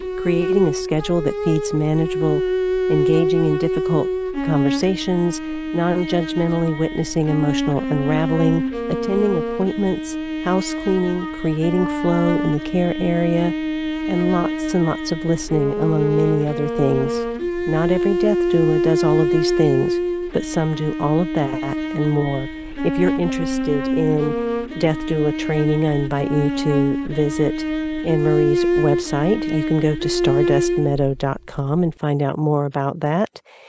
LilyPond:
\new Staff \with { instrumentName = "viola" } { \time 4/4 \tempo 4 = 62 fis'4 gis'4 fis'2~ | fis'8 cis'8 dis'2~ dis'8 cis'8 | c'4 ais4 dis'2 | d'4 dis'2. |
gis4 ais4 f'2~ | f'4 dis'2~ dis'8 cis'8 | c'4 ais8 dis'4. cis'4 | dis'4 f'4 dis'4 f'4 | }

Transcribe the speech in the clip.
creating a schedule that feeds manageable, engaging in difficult conversations, non judgmentally witnessing emotional unraveling, attending appointments, house cleaning, creating flow in the care area, and lots and lots of listening, among many other things. Not every death doula does all of these things, but some do all of that and more. If you're interested in death doula training, I invite you to visit Anne Marie's website. You can go to stardustmeadow.com and find out more about that.